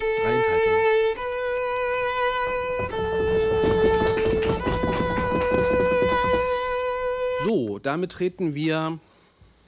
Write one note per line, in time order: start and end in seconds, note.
0.00 1.15 A4
1.16 2.89 B4
2.91 4.59 A4
4.59 7.48 B4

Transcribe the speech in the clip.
drei Enthaltungen. So, damit treten wir